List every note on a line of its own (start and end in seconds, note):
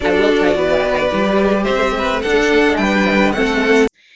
0.00 0.54 D4
0.00 1.09 F#4
0.00 0.57 A4
0.00 1.64 D5
0.54 1.10 B3
0.54 1.63 B4
1.09 1.67 G3
1.09 2.20 G4
1.63 2.23 C4
1.63 1.91 C5
1.63 2.19 E5
1.98 2.22 B4
2.22 3.34 D4
2.22 2.77 D4
2.22 2.77 A4
2.22 2.76 F#5
2.76 3.32 G3
2.76 3.34 B4
2.76 3.31 G5
3.32 3.87 A3
3.32 3.87 C4
3.32 3.87 A4
3.32 3.87 F#5